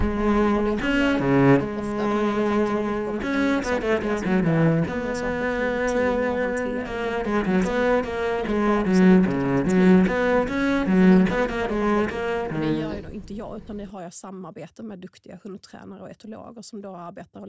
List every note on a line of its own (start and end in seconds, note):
0.00 0.78 G#3
0.81 1.19 C#4
1.19 1.59 C#3
1.59 3.20 G#3
3.22 3.62 C#4
3.63 3.81 B3
3.81 4.01 A3
4.02 4.22 G#3
4.25 4.43 F#3
4.43 4.83 E3
4.87 6.85 B3
6.85 7.25 A#3
7.25 7.45 G#3
7.45 7.64 F#3
7.64 8.04 B3
8.04 8.44 A#3
8.47 8.85 G#3
8.85 9.25 F#3
9.26 9.65 C#3
9.65 10.05 F#3
10.07 10.47 B3
10.48 10.86 C#4
10.86 11.26 F#3
11.29 11.49 B3
11.49 11.69 A#3
11.69 12.09 G#3
12.09 12.49 A#3
12.50 12.90 D#3